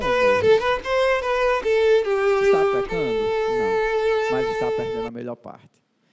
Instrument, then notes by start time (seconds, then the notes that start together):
violin
0.01 B4
0.41 A4
0.59 B4
0.84 C5
1.21 B4
1.63 A4
2.04 G4
2.88 A4